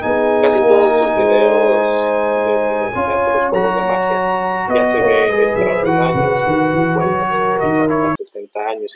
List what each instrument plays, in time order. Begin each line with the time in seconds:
0.00 tuba B3, trombone D#4, horn G#4, trumpet G#5
0.60 tuba A#3, horn A#4
1.15 tuba G#3, horn C5
2.93 tuba C#4, trombone F4, horn C#5
3.52 tuba F#3, trombone F#4, trumpet A#5
4.67 tuba B3, trumpet D#5, horn D#5
4.98 tuba A#3, horn C#5
5.27 tuba G#3, trombone G#4, horn B4
5.55 tuba F#3, trumpet E5
5.83 tuba E3, trombone F#4, trumpet F#5
6.14 tuba C#3
6.46 tuba D#3
6.72 tuba E3
7.00 tuba F#3, trumpet C#5
7.29 horn A#4
7.59 tuba D#3, trumpet D#5
7.87 trombone E4, trumpet C#5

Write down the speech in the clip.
Casi en todos sus videos de donde te hace los juegos de magia, ya se ve entrado en años, de 50, 60 hasta 70 años.